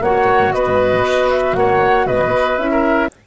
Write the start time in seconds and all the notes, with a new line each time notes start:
0.00 A#3 F#4 C#5 F#5
0.52 B3 B4 D#5
1.30 E5
1.55 A#3 C#5 F#5
2.06 B3 B4 D#5
2.57 C#4 E4 E5
2.71 A#4